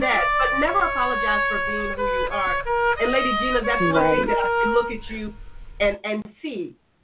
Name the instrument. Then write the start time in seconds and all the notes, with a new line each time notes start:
oboe
0.00 D5
0.66 C#5
1.97 B4
2.29 C#5
2.65 A#4
2.96 D#5
3.62 C#5
3.94 B4
4.26 A#4